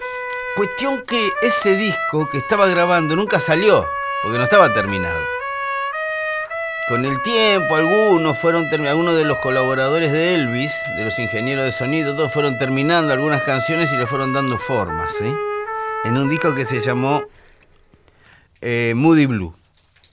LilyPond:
\new Staff \with { instrumentName = "trumpet" } { \time 4/4 \tempo 4 = 111 b'2 cis''8 d''8 e''4 | cis''2 b'4 cis''4 | d''4 b'4 cis''4 dis''4 | e''4 cis''4 dis''4 e''4~ |
e''4 dis''4 e''2~ | e''1 | dis''4 e''4 cis''4 b'8 a'8 | gis'4 a'4 b'8. a'16 gis'4 | }